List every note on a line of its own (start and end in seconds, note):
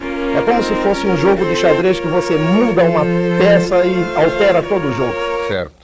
0.00 0.47 A#3
0.00 0.45 C#4
0.00 0.92 F4
0.00 1.37 A#4
0.45 0.90 C4
0.45 0.91 D#4
0.90 1.37 C#4
0.90 5.53 F4
0.90 1.37 A#4
1.37 1.83 C4
1.37 1.83 A4
1.37 1.83 C5
1.83 2.75 A#3
1.83 2.77 A#4
1.83 2.77 C#5
2.77 3.68 F3
2.77 3.70 A4
2.77 3.70 C5
3.68 4.60 A3
3.68 4.63 C5
3.68 4.62 F5
4.62 5.53 A#3
4.62 5.53 A#4
4.62 5.53 C#5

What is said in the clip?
É como se fosse um jogo de xadrez que você muda uma peça e altera todo o jogo. Certo.